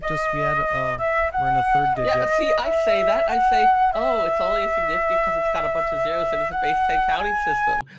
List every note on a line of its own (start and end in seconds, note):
0.01 0.98 D#5
0.98 1.30 E5
1.31 1.95 F#5
1.95 2.61 D#5
2.63 3.28 E5
3.28 3.92 F#5
3.92 6.51 E5
6.51 7.16 F#5
7.17 7.81 G#5